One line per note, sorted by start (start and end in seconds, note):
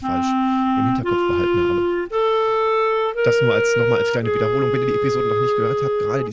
0.01 1.02 C4
1.02 2.08 F4
2.10 3.14 A4
3.14 4.19 A#4
4.22 6.31 G#4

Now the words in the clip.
falsch im Hinterkopf behalten habe. Das nur als nochmal als kleine Wiederholung, wenn ihr die Episoden noch nicht gehört habt. Gerade die